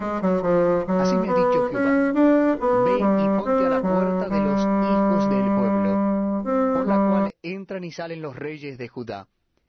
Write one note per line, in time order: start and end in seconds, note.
0.00 0.21 G#3
0.21 0.41 F#3
0.41 0.84 F3
0.87 1.26 F#3
1.26 1.69 B3
1.72 2.14 C#4
2.14 2.56 D4
2.59 2.99 B3
2.99 3.41 G3
3.44 3.82 C4
3.82 4.25 F#3
4.29 6.44 G3
6.44 6.85 C4
6.85 7.28 G3